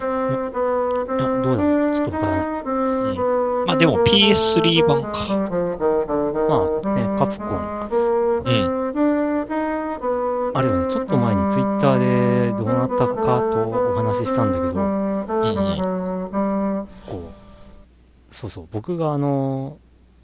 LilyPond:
\new Staff \with { instrumentName = "bassoon" } { \time 4/4 \tempo 4 = 114 c'4 b4 c'4 d'4 | dis'4 c'4 b4 c'8 ais8 | a4 ais8 gis8 g8 f8 dis8 d8 | dis4 g4 gis4 ais4 |
c'4 d'4 dis'4 b4 | c'4 g2. | c'8 b8 a4 b4 c'4 | g4 a8 g8 fis4 g4 | }